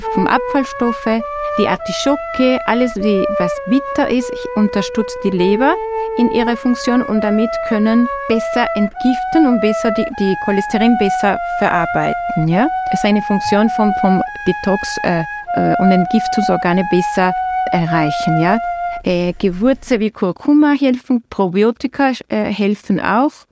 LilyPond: \new Staff \with { instrumentName = "flute" } { \time 4/4 \tempo 4 = 101 a'8 b'8 cis''4 d''4 e''4~ | e''4 d''4 cis''4 b'4~ | b'4 a'2 cis''4 | e''4 cis''4 e''4 fis''4 |
e''4 gis''4 fis''4 f''4~ | f''4 fis''4 gis''4 fis''4 | gis''2 f''4 fis''4 | gis''4 fis''4 f''2 | }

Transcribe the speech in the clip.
vom Abfallstoffe, die Artischocke, alles, was bitter ist, unterstützt die Leber in ihrer Funktion und damit können besser entgiften und besser die, die Cholesterin besser verarbeiten. Ja, es Funktion vom, vom Detox äh, äh, und Entgiftungsorgane besser erreichen. Ja, äh, Gewürze wie Kurkuma helfen, Probiotika äh, helfen auch.